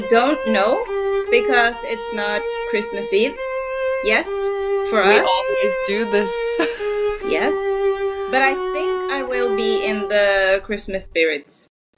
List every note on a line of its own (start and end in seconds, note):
0.00 0.85 C5
0.87 1.27 G4
1.27 1.69 G#4
1.69 3.36 A#4
3.36 4.20 C5
4.24 5.08 G4
5.08 5.91 C5
5.91 6.75 A#4
6.78 7.20 G#4
7.21 8.43 G4
8.43 9.27 F#4
9.31 10.16 G4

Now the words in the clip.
don't know because it's not Christmas Eve yet for we us. always do this. Yes. But I think I will be in the Christmas spirits